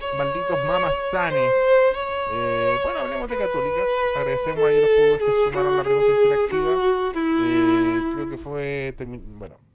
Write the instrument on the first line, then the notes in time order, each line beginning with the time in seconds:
violin
0.00 C#5
1.30 C5
1.94 C#5
3.28 B4
4.55 A4
5.20 G#4
5.54 F#4
5.84 G#4
6.51 F#4
7.14 E4